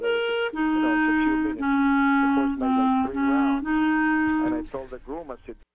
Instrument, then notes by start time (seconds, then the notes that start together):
clarinet
0.00 A#4
0.52 D#4
1.58 C#4
2.57 C4
3.11 C#4
3.61 D#4